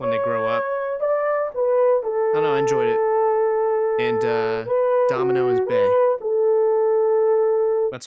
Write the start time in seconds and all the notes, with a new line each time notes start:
0.00 C#5
1.00 D5
1.54 B4
2.03 A4
4.65 B4
5.16 F#4
5.67 B4
6.20 A4